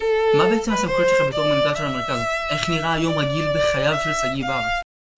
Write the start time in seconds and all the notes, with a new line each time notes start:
0.00 A4
0.68 B4
0.87 C5
1.31 D5
1.74 E5
3.07 D5
3.91 E5
4.42 F5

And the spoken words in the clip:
מה בעצם הסמכויות שלך בתור מנכ"ל של המרכז? איך נראה היום רגיל בחייו של שגיא בר?